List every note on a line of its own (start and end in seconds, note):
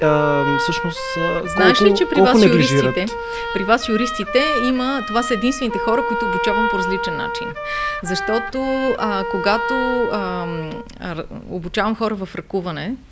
0.00 0.94 A#4
0.94 1.42 C5
1.44 1.89 D5
1.89 2.35 A#4
2.35 3.06 C5
3.07 3.78 A#4
3.79 4.25 D#5
4.25 4.72 D5
4.74 5.69 D#5
5.69 7.54 A#4
7.54 8.02 D5
8.04 8.51 G4
8.53 8.98 C5
8.98 10.87 A#4